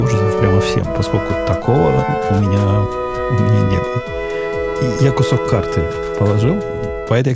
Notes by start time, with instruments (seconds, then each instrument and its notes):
0.00 bassoon F#3, horn F#4, viola A4, flute D5
0.82 bassoon G#3, horn E4, viola B4, flute E5
1.61 bassoon A3, horn A4, viola C5, flute F#5
2.40 bassoon B3, horn F#4, viola B4, flute D#5
3.99 bassoon E3, horn G#4, flute E5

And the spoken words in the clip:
ужасов прямо всем, поскольку такого у меня, у меня не было. И я кусок карты положил. По этой